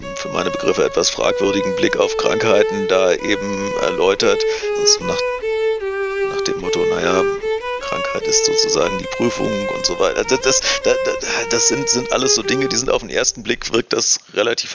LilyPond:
\new Staff \with { instrumentName = "violin" } { \time 4/4 \tempo 4 = 150 cis''2. b'4~ | b'4 a'2. | b'2~ b'8 a'4 gis'8~ | gis'8 b'4 a'4 g'4.~ |
g'8 a'4 g'4 a'8 b'8 cis''8~ | cis''8 a'4. b'8 c''4.~ | c''4. ais'8 c''8 cis''8 c''4 | ais'2~ ais'8 gis'8 g'4 | }